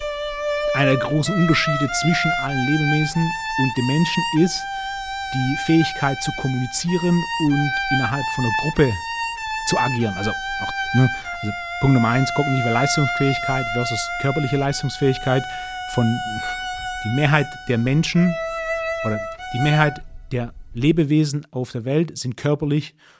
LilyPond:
\new Staff \with { instrumentName = "violin" } { \time 4/4 \tempo 4 = 96 d''2 e''4 f''4 | g''4 a''4 ais''4 g''4~ | g''2. ais''4 | g''4 a''4 ais''4 a''4 |
g''2 f''2~ | f''2.~ f''8 fis''8~ | fis''1~ | fis''4 e''2 fis''4 | }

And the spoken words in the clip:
einer der großen Unterschiede zwischen allen Lebewesen und dem Menschen ist die Fähigkeit zu kommunizieren und innerhalb von einer Gruppe zu agieren. Also auch, ne, also Punkt Nummer eins, kognitive Leistungsfähigkeit versus körperliche Leistungsfähigkeit von die Mehrheit der Menschen oder die Mehrheit der Lebewesen auf der Welt sind körperlich